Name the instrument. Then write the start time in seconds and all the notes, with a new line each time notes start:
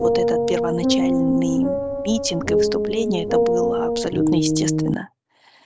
tuba
0.00 A#3
0.82 C4
1.62 C#4
2.47 G#3
3.29 A#3
4.12 D#3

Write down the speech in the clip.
вот этот первоначальный митинг и выступление- это было абсолютно естественно.